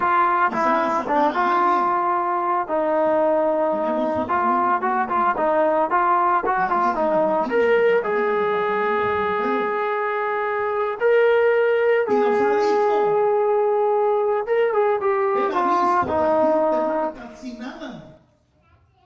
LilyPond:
\new Staff \with { instrumentName = "trombone" } { \time 4/4 \tempo 4 = 112 f'4 e'4 d'8 f'4.~ | f'4 dis'2. | f'4 fis'8 f'8 dis'4 f'4 | fis'8 f'8 dis'4 ais'4 gis'4~ |
gis'1~ | gis'8 ais'2 gis'4.~ | gis'2. ais'8 gis'8 | g'4 f'4 dis'2 | }